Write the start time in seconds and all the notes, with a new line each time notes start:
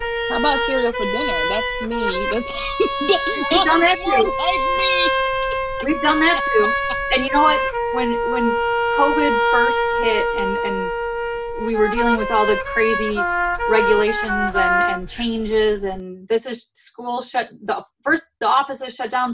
0.00 A#4
0.93 B4
1.90 A#4
2.12 C5
2.34 C#5
4.23 C5
5.86 C#5
7.27 C5
7.72 A#4
11.73 G#4
11.95 A#4
12.17 C5
12.64 C#5
13.15 F4
13.58 A#4
14.05 G#4
14.27 F#4
14.53 F4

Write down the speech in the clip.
How about cereal for dinner? That's me. That's, that's we've done that too. Like me. We've done that too. And you know what? When when COVID first hit and and we were dealing with all the crazy regulations and and changes and this is school shut the first the offices shut down